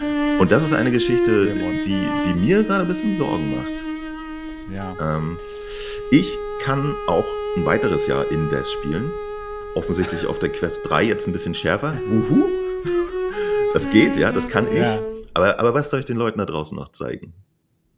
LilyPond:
\new Staff \with { instrumentName = "viola" } { \time 4/4 \tempo 4 = 126 d'4 dis'4 f'4 dis'4 | d'4 dis'2.~ | dis'2 gis'2~ | gis'1~ |
gis'1~ | gis'1~ | gis'4 fis'2 f'8 fis'8 | gis'4 cis'4 b8 a4. | }